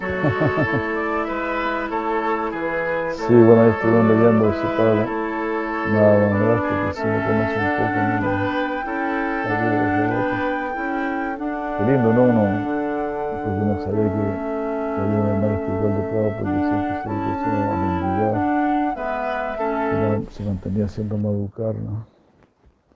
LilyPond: <<
  \new Staff \with { instrumentName = "flute" } { \time 4/4 \tempo 4 = 95 cis''4. d''8 e''4 cis''4 | b'4 cis''4 d''4 e''4 | cis''2 d''4 e''4 | fis''4 g''2 fis''4 |
g''2 fis''2~ | fis''2 e''2~ | e''2 fis''4 a''4~ | a''8 g''8 fis''4 e''2 | }
  \new Staff \with { instrumentName = "oboe" } { \time 4/4 a'2 b'4 a'4 | gis'4 a'2 b'4 | a'2~ a'8 gis'8 a'4~ | a'4 b'4 a'2 |
b'4 a'2.~ | a'1~ | a'1~ | a'2 b'4 a'4 | }
  \new Staff \with { instrumentName = "clarinet" } { \time 4/4 fis'4 e'2.~ | e'2 fis'4 e'4~ | e'2 d'4 cis'4 | d'2 e'4 d'4~ |
d'4 e'4 d'2~ | d'2 cis'2~ | cis'2 d'4 e'8 d'8 | e'4 d'4 b4 cis'4 | }
  \new Staff \with { instrumentName = "bassoon" } { \time 4/4 fis8 gis8 a4 gis4 a4 | e4 a8 gis8 fis4 gis4 | a2 b4 a4 | d'8 cis'8 b4 cis'4 d'4 |
b4 cis'4 d'2 | d2 a2~ | a2 d'4 cis'4~ | cis'4 d'4 gis4 a4 | }
>>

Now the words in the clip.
Sí, bueno, ahí estuvimos leyendo Sipada Maharaj porque así uno conoce un poco ¿no? la, la vida de los devotos. Qué lindo, ¿no? Uno, pues yo no sabía que, que había un hermano espiritual de Prado porque siempre se dedicó solo a mendigar, se, mantenía haciendo maducar, ¿no?